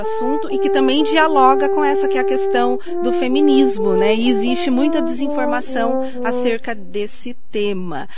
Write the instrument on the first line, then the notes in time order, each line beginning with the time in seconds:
horn
0.00 A4
0.49 G4
0.97 A4
1.17 G4
2.86 F4
3.29 G4
3.75 A4
4.24 G4
4.46 F4
4.70 E4
5.18 D4
5.66 C4
6.12 B3